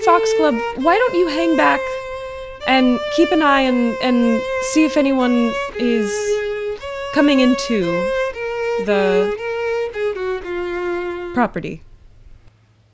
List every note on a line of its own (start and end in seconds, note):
0.00 0.49 A4
0.49 0.75 A#4
0.80 2.60 C5
2.60 3.63 D5
3.63 5.19 C5
5.19 5.71 C#5
5.73 6.77 G#4
6.80 7.81 C#5
7.81 8.33 C5
8.33 8.86 A#4
8.86 9.37 G#4
9.37 9.89 A#4
9.93 10.15 G#4
10.15 10.41 F#4
10.43 11.48 F4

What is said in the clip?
Foxglove, why don't you hang back and keep an eye and and see if anyone is coming into the property.